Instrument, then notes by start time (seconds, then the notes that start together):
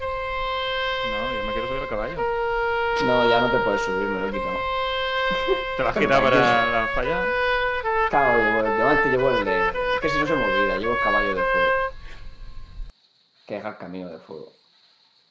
oboe
0.00 C5
2.16 A#4
4.32 C5
5.94 C#5
7.03 B4
7.83 A4
8.10 G#4
8.63 A4
9.17 B4
9.45 A4
9.73 B4
10.01 C#5
10.25 C5
10.82 C#5
11.36 C5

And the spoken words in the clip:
No, yo me quiero subir al caballo. No, ya no te puedes subir, me lo he quitado. ¿Te lo has quitado ¿para es? la falla? Claro, llevo el, yo antes llevo el de. Que si no se me olvida, llevo el caballo de fuego. Que deja el camino de fuego.